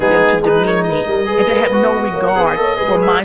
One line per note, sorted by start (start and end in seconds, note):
0.00 1.06 G#3
0.00 0.43 B3
0.00 0.40 D#4
0.00 0.41 G#4
0.40 1.25 D#4
0.40 0.62 G#4
0.40 0.66 B4
0.64 0.85 A#4
0.64 0.83 C#5
0.83 1.07 B4
0.83 2.22 D#5
1.07 1.27 G3
1.07 1.28 A#4
1.25 1.49 G#3
1.25 1.68 G#4
1.25 2.12 B4
1.51 1.69 A#3
1.69 2.12 B3
1.69 2.35 F#4
2.12 2.34 A#3
2.12 2.34 C#5
2.27 2.45 F#5
2.35 2.55 B3
2.35 2.56 G#4
2.35 2.56 B4
2.45 2.99 D#5
2.55 2.77 A#3
2.55 2.76 A4
2.55 2.76 C#5
2.76 3.20 G#3
2.76 3.19 G#4
2.76 3.19 B4
3.01 3.20 E5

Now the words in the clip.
them to demean me and to have no regard for my